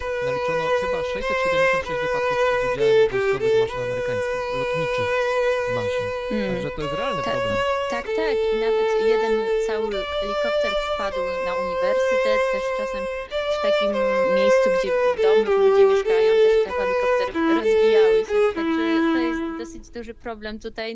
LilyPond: \new Staff \with { instrumentName = "violin" } { \time 4/4 \tempo 4 = 97 b'2 c''4 b'4~ | b'8 a'8 g'8 a'8 b'2~ | b'2. cis''4~ | cis''4 a'2. |
d''2 c''2~ | c''4. d''4 c''4. | b'8 a'8 g'4 a'4 b'4 | e'8 a'4 gis'8 e'2 | }